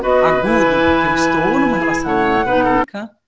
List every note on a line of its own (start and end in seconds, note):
0.00 0.41 B3
0.00 0.41 F#4
0.00 1.80 B4
0.00 0.43 D#5
0.41 2.03 E3
0.41 2.45 E4
0.41 2.03 G#5
1.80 2.01 G#4
2.03 2.45 A3
2.03 2.45 C#5
2.03 2.84 F#5
2.45 2.84 B3
2.45 2.84 D#4
2.45 2.64 B4
2.64 2.84 A4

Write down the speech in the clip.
agudo, porque eu estou numa relação monogâmica,